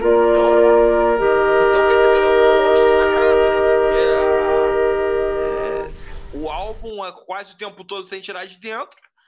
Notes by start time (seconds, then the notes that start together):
0.00 A#3 F4 A#4 D5
1.17 D#3 G4 D#5